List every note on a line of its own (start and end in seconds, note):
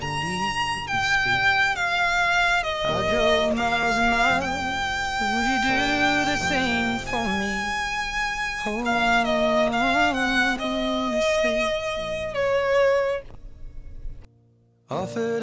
0.00 0.87 A#5
0.87 1.75 G5
1.75 2.63 F5
2.63 3.51 D#5
3.57 4.40 F5
4.40 7.05 G5
7.06 8.82 G#5
8.85 9.24 F5
9.24 9.68 D#5
9.72 10.13 F5
10.13 10.57 F#5
10.58 12.34 D#5
12.34 13.22 C#5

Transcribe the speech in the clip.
don't even speak. I drove miles and miles, but would you do the same for me? Oh, honestly. Offered